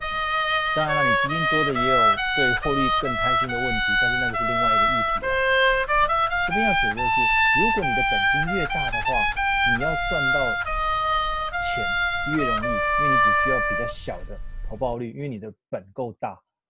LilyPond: \new Staff \with { instrumentName = "oboe" } { \time 4/4 \tempo 4 = 138 dis''2 cis''4 dis''4 | e''4 fis''4 dis''4 e''4 | fis''2 e''2 | c''4. d''8 e''8 f''8 g''4 |
a''2 g''4. f''8 | g''8 gis''16 a''16 gis''8 g''4 f''4.~ | f''8 dis''2 f''4.~ | f''8 dis''8 d''2. | }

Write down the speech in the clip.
当然了，你资金多的也有对获利更贪心的问题，但是那个是另外一个议题啦。哦，这边要指的就是，如果你的本金越大的话，你要赚到。钱是越容易，因为你只需要比较小的投报率，因为你的本够大